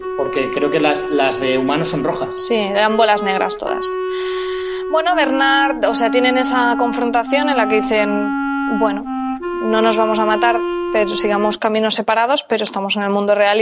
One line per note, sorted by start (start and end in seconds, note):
0.00 2.86 F#4
2.86 3.58 G#4
3.64 5.07 F#4
5.07 5.79 D#4
5.79 7.23 C#4
7.23 7.94 C4
7.94 9.02 C#4
9.02 9.38 C4
9.39 11.56 F4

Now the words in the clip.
Porque creo que las, las de humanos son rojas. Sí, eran bolas negras todas. Bueno, Bernard, o sea, tienen esa confrontación en la que dicen, bueno, no nos vamos a matar, pero sigamos caminos separados, pero estamos en el mundo real